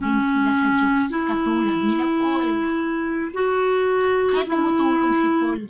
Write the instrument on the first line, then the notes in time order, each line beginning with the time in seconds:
clarinet
0.01 C#4
1.09 E4
3.33 F#4
4.46 E4